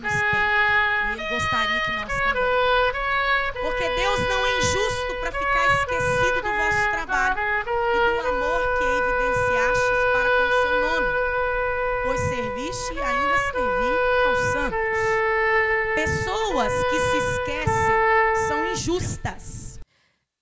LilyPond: \new Staff \with { instrumentName = "oboe" } { \time 4/4 \tempo 4 = 102 gis'2 dis''4. cis''8 | b'4 cis''4 b'2~ | b'4 cis''4 b'4 gis'4 | fis'8 gis'8 ais'4 b'2~ |
b'1~ | b'2 cis''4 b'4~ | b'4 a'2. | b'2 a'2 | }